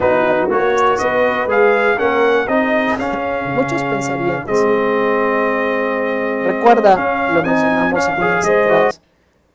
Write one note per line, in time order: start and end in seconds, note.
0.00 0.49 B3
0.00 0.49 D#4
0.00 0.98 F#4
0.00 0.49 B4
0.49 0.99 A#3
0.49 1.48 F#4
0.49 0.98 C#5
0.98 1.45 B3
0.98 1.98 B4
0.98 1.48 D#5
1.45 1.95 G#3
1.45 1.97 G#4
1.45 1.98 F5
1.97 2.47 A#3
1.97 2.47 C#4
1.97 2.46 A#4
1.97 2.47 F#5
2.46 2.97 C4
2.46 2.98 D#4
2.46 8.16 G#4
2.46 2.97 D#5
2.98 3.45 C#4
2.98 4.47 C#4
2.98 4.47 F5
3.45 4.44 C#3
4.46 6.94 G#3
4.46 6.94 C4
4.46 6.95 D#5
6.94 7.43 C#4
6.94 7.44 C#4
6.94 7.43 F5
7.43 7.92 C4
7.43 7.92 D#4
7.43 7.93 G#5
7.92 8.17 C#4
7.92 8.16 C#4
7.92 8.44 F5
8.16 8.41 F3
8.16 8.69 G#4
8.16 8.41 C#5
8.42 8.91 G#3
8.42 8.91 C5
8.42 8.91 D#5
8.69 8.91 F#4